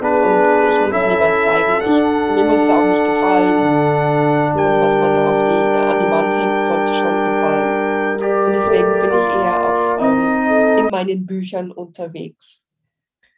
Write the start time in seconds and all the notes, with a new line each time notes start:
0.00 B3 D4 G#4 B4
0.89 C#4 E4 A4 E5
1.80 D4 F#5
3.62 D3
4.54 G3 A#4 G5
8.21 G4 D5
8.65 A3
9.10 A#3 F4
9.98 C4 D#4 D#5
10.46 A4